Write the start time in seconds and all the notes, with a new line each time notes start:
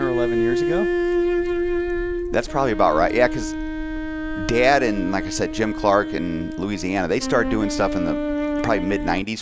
0.00 F4
2.47 D#4
7.18 C4
7.59 D4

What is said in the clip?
or 11 years ago. that's probably about right yeah because dad and like i said jim clark in louisiana they started doing stuff in the probably mid 90s